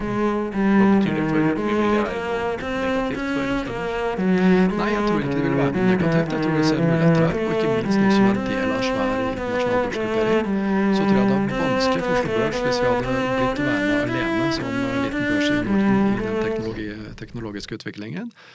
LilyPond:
\new Staff \with { instrumentName = "cello" } { \time 4/4 \tempo 4 = 115 gis4 g4 dis4 gis4 | ais4 c'4 cis'4 ais4 | fis4 gis4 cis4 fis8 e8 | dis4 e4 a4 g4 |
c'2 b4 a4 | g2 c'4 b8 a8 | b4 c'4 d'4 e'4 | cis'4 d'4 g4 a4 | }